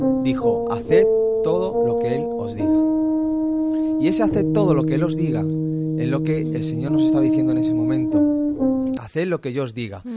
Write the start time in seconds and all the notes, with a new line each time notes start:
0.00 C4
0.41 A#3
0.88 A3
1.71 A#3
2.59 D#4
4.31 D#3
6.86 D#4
8.11 D4
8.58 C4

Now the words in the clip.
dijo, haced todo lo que Él os diga. Y ese haced todo lo que Él os diga es lo que el Señor nos estaba diciendo en ese momento. Haced lo que yo os diga.